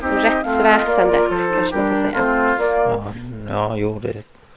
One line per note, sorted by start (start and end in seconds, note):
0.00 0.43 C4
0.00 0.42 D#4
0.00 0.43 G4
0.00 0.43 D#5
0.42 0.84 A3
0.42 0.84 C4
0.42 1.07 F4
0.42 0.64 F5
0.66 0.87 D#5
0.84 1.27 A#3
0.84 1.07 A#3
0.84 1.30 D5
1.07 1.49 F4
1.07 1.28 A#4
1.29 1.72 F3
1.29 1.70 A4
1.29 1.71 C5
1.49 1.70 D#4
1.70 2.12 G3
1.70 2.14 D4
1.70 2.12 G4
1.70 2.14 A#4
2.12 2.55 A3
2.12 2.56 C4
2.12 2.97 F4
2.12 2.58 C5
2.56 2.99 A#3
2.56 3.00 A#3
2.56 3.01 D5